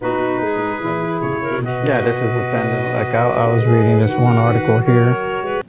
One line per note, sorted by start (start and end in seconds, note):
0.01 0.40 B3
0.01 0.80 D#4
0.01 0.42 F#4
0.01 1.21 B4
0.40 0.80 G#3
0.40 1.42 G#4
0.80 1.20 E3
0.80 1.60 E4
1.21 1.59 C#3
1.21 1.61 C#5
1.42 1.62 A#4
1.59 3.21 B2
1.59 3.62 F#4
1.59 4.24 B4
1.59 4.02 D#5
3.22 3.43 B3
3.45 3.60 A#3
3.60 4.01 G#3
3.60 4.02 G#4
4.02 4.24 D#3
4.02 5.61 F#4
4.02 4.82 F#5
4.24 4.44 C#3
4.24 4.42 A#4
4.42 4.62 D#3
4.42 4.83 B4
4.62 4.82 E3
4.84 5.42 F#3
4.84 5.44 A#4
4.84 5.61 C#5
5.42 5.61 G#3
5.42 5.61 B4